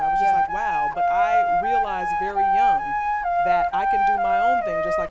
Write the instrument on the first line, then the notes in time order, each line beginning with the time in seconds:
flute
0.00 G5
0.47 G#5
0.94 F5
1.62 G5
1.85 G#5
2.34 G5
2.78 G#5
3.23 F5
3.71 G5
4.17 F5
4.61 D#5